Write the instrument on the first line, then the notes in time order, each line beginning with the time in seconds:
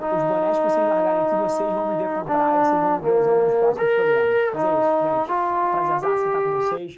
trombone
0.00 D#4
2.27 D4
3.01 A#3
3.77 A#4
4.53 D#4
5.28 F4
6.02 G4